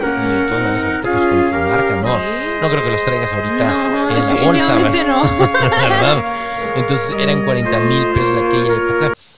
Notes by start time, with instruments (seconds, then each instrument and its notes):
0.00 double bass A#3, viola C#4, trumpet A#4 F#5
0.51 double bass C4, viola D#4
1.03 double bass C#4, viola F4, trumpet G#4 F5
1.52 viola G4, trumpet A#4
2.03 double bass G#3, viola G#4, trumpet C5 D#5
4.05 double bass C#4, trumpet C#5 F5
5.60 double bass C4
6.11 double bass A#3, viola A#4
6.63 double bass G#3
7.11 double bass G3, trumpet D#5
7.63 double bass A3, viola F4, trumpet C5
8.14 double bass A#3, trumpet C#5
8.68 trumpet A#4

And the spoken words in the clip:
Y de todas maneras, ahorita, pues como que marca, ¿no? Sí. No creo que los traigas ahorita No, en la bolsa, definitivamente no. ¿verdad? Entonces eran 40 mil pesos de aquella época